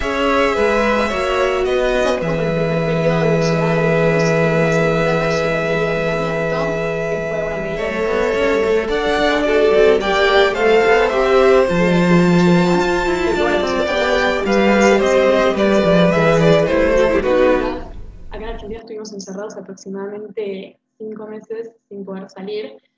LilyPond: <<
  \new Staff \with { instrumentName = "violin" } { \time 4/4 \tempo 4 = 108 e''2. dis''4 | e''1~ | e''1~ | e''1 |
fis''4 d''4 g''4 f''4 | e''4 a''2.~ | a''4 g''4 f''4 dis''4 | d''4 e''8 d''8 c''4 b'4 | }
  \new Staff \with { instrumentName = "violin" } { \time 4/4 cis''4 b'4 cis''4 b'4~ | b'1~ | b'1~ | b'2 cis''2 |
d''4 a'4 d''4 c''4~ | c''1 | d''2 b'4 c''4 | b'2~ b'8 a'16 g'16 fis'4 | }
  \new Staff \with { instrumentName = "viola" } { \time 4/4 gis'2 fis'2 | gis'1~ | gis'1~ | gis'2 a'2~ |
a'4 fis'4 g'4 a'4 | g'4 f'2.~ | f'4 g'2.~ | g'4 gis'4 e'8 fis'16 e'16 dis'4 | }
  \new Staff \with { instrumentName = "cello" } { \time 4/4 cis'4 gis4 ais4 b4 | e1~ | e1~ | e2 a8 b8 cis'8 a8 |
d'4. c'8 ais4 a8 b8 | c'4 f2 f'8 e'8 | d'8 c'8 b4 g4 c'4 | g8 f8 e4 a4 b4 | }
>>